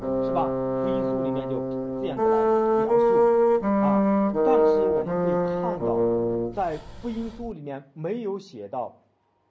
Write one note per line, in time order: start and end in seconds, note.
0.00 2.16 C3
2.16 2.87 A3
2.87 3.59 A#3
3.61 4.32 G3
4.32 5.04 D#3
5.05 5.77 F3
5.78 6.51 A#2